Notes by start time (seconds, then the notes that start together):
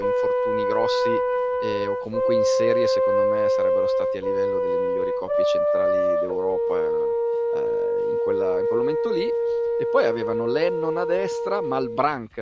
0.00 B4
2.12 C5
4.21 B4
5.26 D5
6.29 A#4